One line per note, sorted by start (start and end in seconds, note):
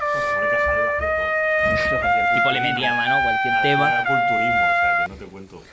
0.00 1.00 D5
1.00 2.02 D#5
2.02 2.52 F5
2.52 2.78 F#5
2.81 3.06 G#5
3.06 4.05 G5
4.05 5.06 F5